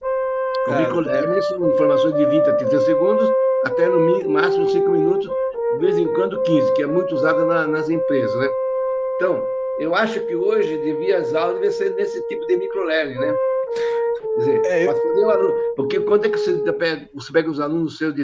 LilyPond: \new Staff \with { instrumentName = "horn" } { \time 4/4 \tempo 4 = 114 c''2 d''4 c''4 | d''4 c''2 b'4 | g'2 c''8 ais'8 gis'8 ais'8 | c''4 cis''8 c''4 ais'8 c''4~ |
c''2. ais'4~ | ais'1~ | ais'4 c''4 ais'4 a'4 | ais'2 gis'2 | }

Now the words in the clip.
O é, microlearning é... são informações de 20 a 30 segundos, até no máximo 5 minutos, de vez em quando 15, que é muito usada na, nas empresas, né? Então, eu acho que hoje devia as aulas devia ser nesse tipo de microlearning, né? Quer dizer, é, eu... fazer o aluno, porque quando é que você pega, você pega os alunos seus de,